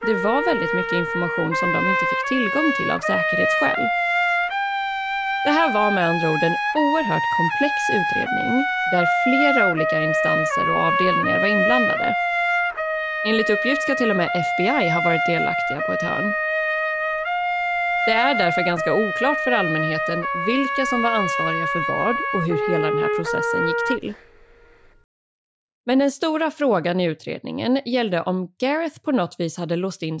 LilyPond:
\new Staff \with { instrumentName = "trumpet" } { \time 4/4 \tempo 4 = 80 ais'2 c''4 cis''4 | dis''4 f''4 g''2 | gis''4 ais''4 gis''4 fis''4 | f''4 dis''4 cis''4 dis''4 |
f''4 dis''2 f''4~ | f''4 dis''2 f''4~ | f''4 dis''2 cis''4~ | cis''2 gis'4 ais'4 | }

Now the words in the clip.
det var väldigt mycket information som de inte fick tillgång till av säkerhetsskäl. Det här var med andra ord en oerhört komplex utredning där flera olika instanser och avdelningar var inblandade. Enligt uppgift ska till och med FBI ha varit delaktiga på ett hörn. Det är därför ganska oklart för allmänheten vilka som var ansvariga för vad och hur hela den här processen gick till. Men den stora frågan i utredningen gällde om Gareth på något vis hade låst in